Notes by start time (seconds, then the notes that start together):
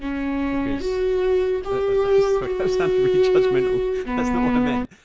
0.00 C#4
0.80 F#4
1.64 G4
2.42 F#4
4.05 B3